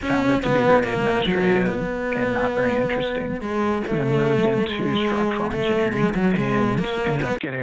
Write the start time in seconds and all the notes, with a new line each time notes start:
0.02 C#4
0.42 B3
0.83 A#3
1.26 F#3
1.66 B3
3.41 G#3
3.87 A3
4.68 G#3
5.52 A3
5.92 G#3
6.15 F#3
6.37 G#3
6.78 A#3
7.22 B3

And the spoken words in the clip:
found it to be very administrative and not very interesting. Then moved into structural engineering and ended up getting